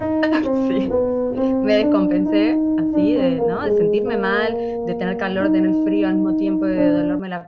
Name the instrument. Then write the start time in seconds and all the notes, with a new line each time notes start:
tuba
0.00 D#4
0.43 C4
0.90 B3
1.36 C4
1.81 D4
2.25 D#4
2.93 D4
3.15 C4
3.38 A#3
3.63 G#3
4.05 A#3
5.39 D#4
6.76 D4